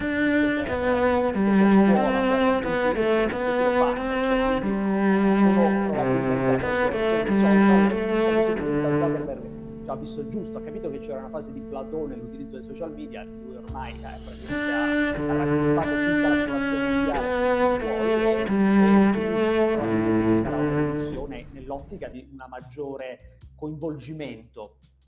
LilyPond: \new Staff \with { instrumentName = "cello" } { \time 4/4 \tempo 4 = 91 d'4 b4 g4 c'4 | b8 a8 b4 c'4 g4~ | g4 c4 b8 a8 g4 | a4 d4 a2~ |
a1~ | a2 d'4 d4 | d'4 cis'4 b4 a4 | g4 a4 a,4 d4 | }